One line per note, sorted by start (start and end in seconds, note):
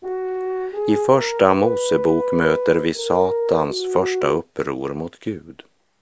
0.02 0.72 F#4
0.72 1.09 G#4
1.09 1.46 A#4
1.46 2.93 B4
2.95 3.68 A#4
3.68 4.38 F#4